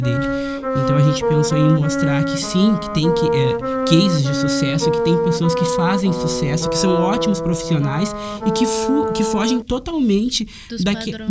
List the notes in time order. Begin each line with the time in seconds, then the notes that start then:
0.01 C#4
0.61 C4
1.20 A#3
1.49 C4
1.81 C#4
2.41 G#3
3.01 A#3
3.60 C4
4.23 C#4
4.79 A#3
5.41 B3
6.03 B2
6.59 E3
7.79 G#3
8.39 A3